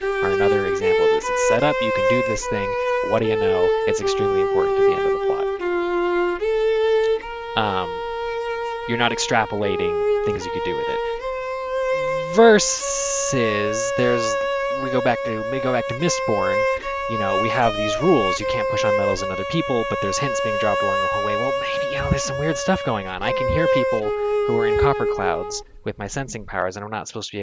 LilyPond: \new Staff \with { instrumentName = "violin" } { \time 4/4 \tempo 4 = 75 g'4 a'8 b'8 c''4 b'4 | a'4 g'2 f'4 | a'4 ais'2. | gis'4 ais'4 c''2 |
cis''1 | c''4 cis''4 dis''8 cis''8 c''4 | cis''1~ | cis''4 c''4 gis'2 | }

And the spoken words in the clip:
are another example of this. It's set up, you can do this thing. What do you know? It's extremely important to the end of the plot. Um, you're not extrapolating things you could do with it. versus there's we go back to we go back to Mistborn, you know, we have these rules. You can't push on metals and other people, but there's hints being dropped along the whole way. Well, maybe you know, there's some weird stuff going on. I can hear people who are in copper clouds with my sensing powers, and I'm not supposed to be